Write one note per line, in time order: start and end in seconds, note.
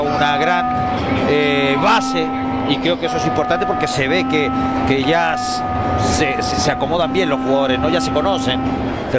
0.00 1.00 B3
1.00 3.00 C4
3.00 4.00 B3
4.02 4.99 C4
4.99 6.99 B3
7.00 9.00 C4